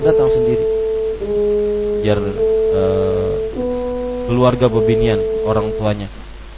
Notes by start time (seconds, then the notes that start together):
0.00 A3
1.19 G#3
2.34 A3
3.55 B3
4.68 A3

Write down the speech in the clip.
datang sendiri. Biar uh, keluarga bebinian orang tuanya.